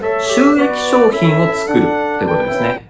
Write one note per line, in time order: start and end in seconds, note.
0.00 0.56 A3
0.00 0.27 A4
0.00 0.57 C#5
0.00 0.57 E5
0.27 0.55 G4
0.56 1.10 B3
0.56 1.11 F#4
0.56 1.12 B4
0.56 1.12 D5
1.10 1.66 C#4
1.10 1.67 E4
1.10 2.23 A4
1.10 1.67 E5
1.66 2.22 D4
1.66 2.46 D4
1.66 2.23 F#5
2.22 2.50 B3
2.22 2.78 B4
2.22 2.78 G5
2.46 2.78 C#4
2.46 2.74 E4